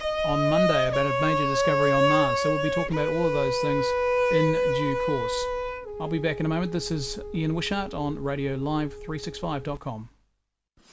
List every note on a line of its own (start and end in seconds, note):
0.00 0.92 D#5
0.92 2.89 C#5
2.92 5.84 B4
5.84 9.77 G#4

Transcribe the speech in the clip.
on Monday about a major discovery on Mars. So we'll be talking about all of those things in due course. I'll be back in a moment. This is Ian Wishart on RadioLive365.com.